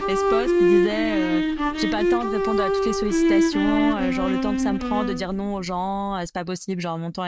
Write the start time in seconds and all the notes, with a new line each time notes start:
0.00 G4
0.45 F4
0.91 D#4
1.57 D4
1.74 D#4
1.98 F4
2.21 G4
3.10 E4
3.52 D4
3.96 C4
4.79 B3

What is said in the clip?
fait ce post, qui disait, euh, j'ai pas le temps de répondre à toutes les sollicitations, euh, genre le temps que ça me prend de dire non aux gens, euh, c'est pas possible, genre mon temps